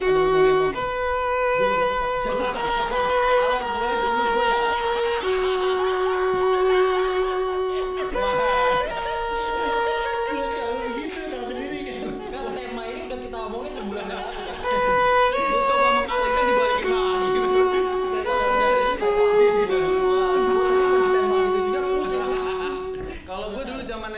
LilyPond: \new Staff \with { instrumentName = "violin" } { \time 4/4 \tempo 4 = 83 fis'4 b'2~ b'8 ais'8 | b'4 ais'2~ ais'16 fis'8.~ | fis'2.~ fis'16 b'8.~ | b'16 ais'2. fis'8.~ |
fis'1~ | fis'16 b'4 cis''4 b'4 fis'8.~ | fis'4~ fis'16 b'4 gis'4 fis'8.~ | fis'1 | }